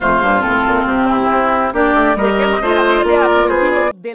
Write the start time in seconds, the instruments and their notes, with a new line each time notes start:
0.00 bassoon F2, clarinet A3, oboe F4, flute C5
0.22 bassoon G2, clarinet A#3
0.40 bassoon A2, clarinet C4, flute A4
0.66 bassoon A#2
0.85 bassoon C3, flute G4
1.08 oboe E4
1.31 bassoon C4
1.73 bassoon A#3, clarinet D4, oboe G4, flute D5
1.93 bassoon A3
2.14 bassoon G3, clarinet G4, oboe A#4, flute D#5
2.61 bassoon A3, clarinet F4, oboe C5
3.02 bassoon A#3, oboe A#4, flute D5
3.48 bassoon B3, oboe G#4, flute C5
3.71 flute D5